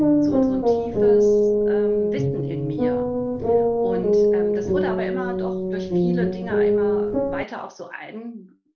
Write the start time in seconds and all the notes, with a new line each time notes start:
0.00 D4
0.32 C4
0.62 A#3
0.94 G#3
2.18 C#3
2.78 B3
3.43 A#3
4.02 G#3
4.67 F#3
5.90 F3
6.20 F#3
6.50 G#3
7.13 C#4